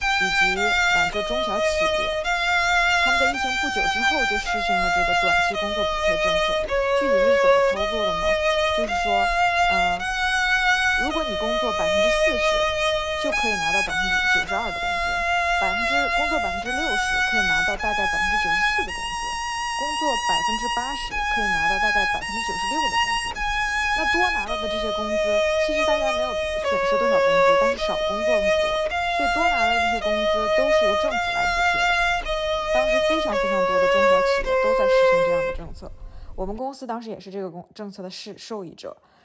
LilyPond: \new Staff \with { instrumentName = "violin" } { \time 4/4 \tempo 4 = 54 g''8 f''8 dis''4 f''4 g''4 | f''4 dis''4 cis''4 dis''4 | f''4 fis''4 dis''2 | gis''8 fis''8 f''2 fis''4 |
gis''4 ais''2 gis''4 | ais''4 gis''4 dis''2 | cis''4 dis''4 f''4 dis''4 | f''4 dis''4 cis''4 c''4 | }